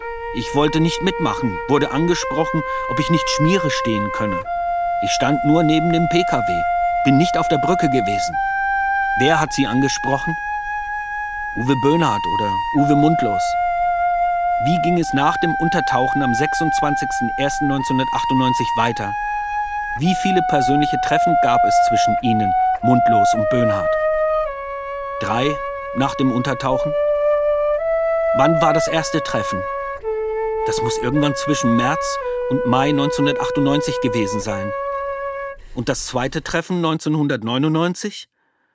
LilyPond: \new Staff \with { instrumentName = "flute" } { \time 4/4 \tempo 4 = 54 ais'2 c''2 | f''2.~ f''8 g''8~ | g''8 gis''2 ais''4 f''8~ | f''4. g''2~ g''8 |
ais''4 gis''4 fis''4 f''4 | fis''8 f''8 dis''4 cis''2 | d''4 e''4 cis''4 a'4 | cis''4 b'2 cis''4 | }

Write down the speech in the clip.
Ich wollte nicht mitmachen, wurde angesprochen, ob ich nicht Schmiere stehen könne. Ich stand nur neben dem Pkw, bin nicht auf der Brücke gewesen. Wer hat Sie angesprochen? Uwe Böhnhardt oder Uwe Mundlos. Wie ging es nach dem Untertauchen am 26.01.1998 weiter? Wie viele persönliche Treffen gab es zwischen Ihnen, Mundlos und Böhnhardt? Drei nach dem Untertauchen? Wann war das erste Treffen? Das muss irgendwann zwischen März und Mai 1998 gewesen sein. Und das zweite Treffen 1999?